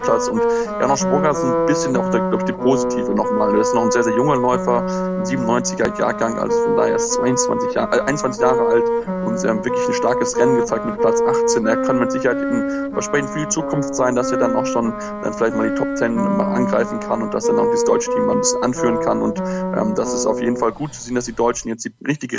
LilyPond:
\new Staff \with { instrumentName = "bassoon" } { \time 4/4 \tempo 4 = 93 b8 ais8 gis8 fis8 e4 fis4 | b,4 b2 fis4~ | fis4 gis4 ais4 b4 | gis4 ais4 fis4 b4 |
ais8 gis8 ais4 c'4 cis'4 | gis4 cis4 c'4 gis4 | cis'4 g4 gis4 ais4 | b4 e4 fis4 b,4 | }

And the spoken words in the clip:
Platz. Und Janosch Burger ist ein bisschen auch, glaube ich, die positive nochmal. Er ist noch ein sehr, sehr junger Läufer, ein 97er Jahrgang, also von daher ist 22 Jahre, äh, 21 Jahre alt und ähm, wirklich ein starkes Rennen gezeigt mit Platz 18. Er kann mit Sicherheit in versprechen für die Zukunft sein, dass er dann auch schon dann vielleicht mal die Top 10 mal angreifen kann und dass er dann auch dieses deutsche Team mal ein bisschen anführen kann. Und ähm, das ist auf jeden Fall gut zu sehen, dass die Deutschen jetzt die richtige